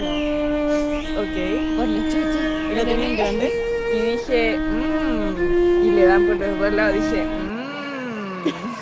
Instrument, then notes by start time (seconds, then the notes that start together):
viola
0.00 D4
1.03 D#4
3.18 A#4
4.29 D#4
5.36 F4
6.40 D#4